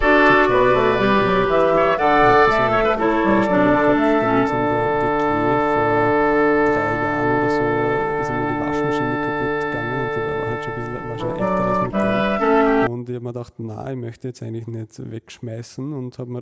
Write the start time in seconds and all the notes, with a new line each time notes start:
0.00 D4 F#4 A4 D5
0.49 B3 B4
0.74 A3
0.98 G3 G4
1.25 F#3
1.47 E3 E5
1.76 C#5
1.97 D3 A4 D5 F#5
2.46 A3 E5
2.71 C#5
2.83 B4
2.97 E4 A4 C#5
3.24 G3
3.45 F#3 D4 D5
3.72 D3
3.94 A3 E5
4.23 C#4
4.45 D3 D4 F#5
11.18 E3
11.38 F#3 D5
11.91 G3 B4 E5
12.39 A3 C#4 A4
12.64 G4